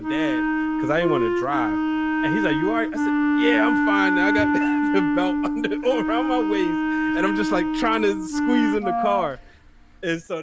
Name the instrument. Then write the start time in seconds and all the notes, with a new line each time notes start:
clarinet
0.00 D#4
0.97 F4
1.47 D#4
2.92 D4
5.86 D#4
8.29 D4
8.78 A#3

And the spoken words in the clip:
dad because I didn't want to drive. And he's like, You all right? I said, Yeah, I'm fine now. I got the belt under around my waist, and I'm just like trying to squeeze in the car. And so